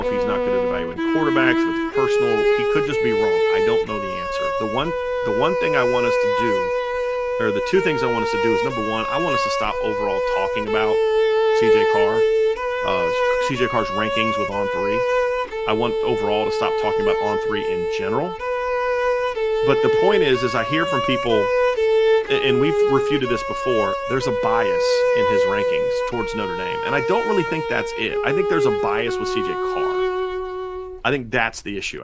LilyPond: \new Staff \with { instrumentName = "violin" } { \time 4/4 \tempo 4 = 62 b4 e'4 gis'4 a'4 | cis''4 b'2. | ais'4 cis''4 b'4 a'4~ | a'4 b'4 cis''4 b'4 |
a'2. b'4 | a'4 cis''4 b'8 a'8 gis'4 | cis''4 b'2 ais'4~ | ais'4 gis'4 fis'2 | }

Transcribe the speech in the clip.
if he's not good at evaluating quarterbacks, if it's personal. He could just be wrong. I don't know the answer. The one the one thing I want us to do, or the two things I want us to do is number one, I want us to stop overall talking about CJ Carr, uh, CJ Carr's rankings with on three. I want overall to stop talking about on three in general. But the point is, is I hear from people and we've refuted this before, there's a bias in his rankings towards Notre Dame. And I don't really think that's it. I think there's a bias with CJ Carr. I think that's the issue.